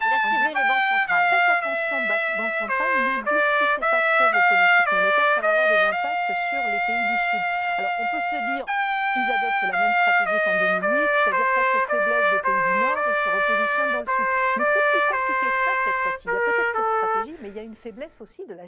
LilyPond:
\new Staff \with { instrumentName = "trumpet" } { \time 4/4 \tempo 4 = 111 a''4 g''4 f''4 e''4~ | e''4 c''4 d''4 e''4 | f''4 d''4 dis''4 f''4~ | f''1 |
g''2 f''4 dis''4 | d''4 c''4 d''4 c''4 | d''2 c''4 d''4 | c''2 ais'4 a'4 | }